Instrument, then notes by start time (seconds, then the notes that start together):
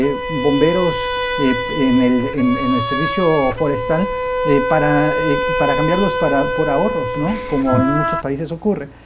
oboe
0.01 B4
2.36 C#5
3.56 B4
7.65 E4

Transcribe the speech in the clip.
bomberos eh, en, el, en, el, servicio forestal eh, para, eh, para cambiarlos para, por ahorros, ¿no? Como en muchos países ocurre.